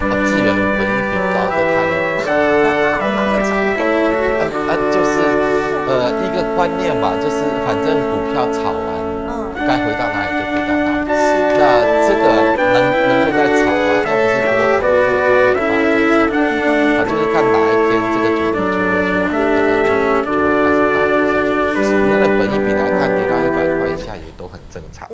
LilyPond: <<
  \new Staff \with { instrumentName = "trumpet" } { \time 4/4 \tempo 4 = 80 d''2 e''4 fis''4 | e''2 d''2 | e''1~ | e''8. fis''2 a''4~ a''16~ |
a''8. g''4 fis''4 e''4 d''16~ | d''8. e''4 fis''4 cis''4~ cis''16~ | cis''8. d''4 e''4~ e''16 d''4~ | d''4 b'4 g'2 | }
  \new Staff \with { instrumentName = "horn" } { \time 4/4 b'2~ b'8 cis''8 d''4~ | d''4 cis''4 a'2~ | a'1~ | a'2~ a'8. d''4~ d''16~ |
d''16 cis''8 b'4 a'8 b'8 cis''4 b'16~ | b'8. a'2.~ a'16~ | a'4.~ a'16 g'4~ g'16 fis'4~ | fis'4 g'4 d'4 e'4 | }
  \new Staff \with { instrumentName = "cello" } { \time 4/4 d'4 g'2 a'4 | b'8 g'8 e'8 fis'16 g'16 fis'2 | cis'1~ | cis'8. d'2 fis'4 e'16~ |
e'8. d'8 e'8 fis'8 gis'8 a'8 g'8 fis'16~ | fis'8. e'4 d'4 e'4~ e'16~ | e'8. d'4.~ d'16 cis'8 d'4~ | d'2 b2 | }
  \new Staff \with { instrumentName = "bassoon" } { \time 4/4 g4. fis8 e4 d4 | g4 a4 d2 | a1~ | a8. d'2. a16~ |
a8. b8 cis'8 d'4 a4 b16~ | b8. cis'4 d'4 a4~ a16~ | a8. fis4 a4~ a16 d4~ | d4 g4. fis8 e4 | }
>>